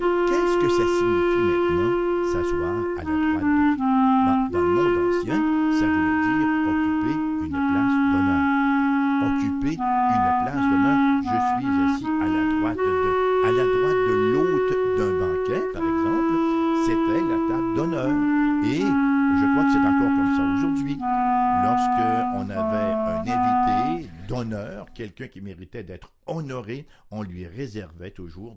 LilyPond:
\new Staff \with { instrumentName = "clarinet" } { \time 4/4 \tempo 4 = 80 f'1 | dis'8 d'8 c'4 f'4 dis'4~ | dis'2 cis'2~ | cis'4 b4 cis'4 b8 cis'8 |
dis'4 fis'2.~ | fis'4 e'2. | d'4 cis'2. | b2 a4 b4 | }